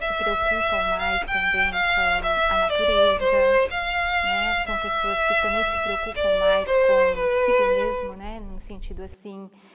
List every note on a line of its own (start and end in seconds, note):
0.00 0.98 E5
0.99 1.23 F5
1.27 1.72 G5
1.72 2.21 F5
2.23 2.69 E5
2.69 3.19 D5
3.19 3.68 C5
3.70 4.66 F5
4.66 6.14 E5
6.16 6.65 D5
6.66 7.14 C5
7.14 8.13 B4